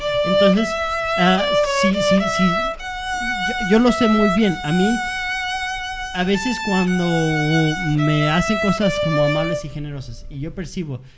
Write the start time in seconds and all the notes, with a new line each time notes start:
0.00 D5
0.56 E5
1.37 D5
1.64 C#5
1.93 D5
2.19 E5
2.79 F#5
3.86 E5
4.40 F#5
6.33 A5
6.86 F#5
7.97 E5
8.80 D5